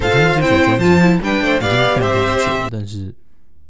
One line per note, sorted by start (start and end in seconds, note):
0.00 0.41 F4
0.00 0.40 A4
0.00 1.19 C5
0.00 0.41 F5
0.41 0.78 C4
0.41 0.80 E4
0.41 0.79 G5
0.78 1.18 F3
0.78 1.00 F4
0.78 1.19 A5
1.01 1.21 E4
1.21 1.41 G3
1.21 1.61 D4
1.21 1.43 B4
1.21 1.60 G5
1.41 1.61 A3
1.41 1.61 C5
1.60 2.01 B3
1.60 2.69 G4
1.60 1.99 D5
1.60 2.00 F5
1.99 2.69 C4
1.99 2.69 C5
1.99 2.69 E5